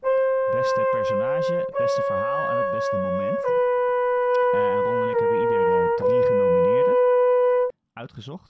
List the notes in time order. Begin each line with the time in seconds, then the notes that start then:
0.02 C5
1.72 C#5
3.44 B4
5.13 A#4
6.00 B4